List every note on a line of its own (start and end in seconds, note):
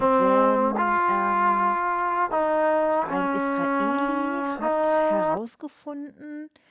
0.00 0.75 C4
0.77 2.30 F4
2.30 3.07 D#4
3.08 4.60 C#4
4.60 5.37 D#4